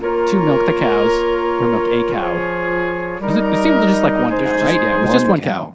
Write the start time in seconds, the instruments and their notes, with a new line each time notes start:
0.00 bassoon A#3, clarinet F4, oboe A#4, flute C#5
2.14 bassoon F3, oboe G#4
3.19 bassoon G3, clarinet D#4, oboe A#4, flute D#5
4.28 bassoon G#3, oboe G#4, flute C5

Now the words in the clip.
to milk the cows or milk a cow. Does It, it seemed just like one cow, right? Yeah, it was just one cow.